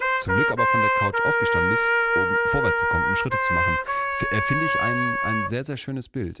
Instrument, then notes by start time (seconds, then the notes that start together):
trumpet
0.00 C5
0.28 A#4
0.57 C5
1.12 A#4
3.30 C5
3.86 C#5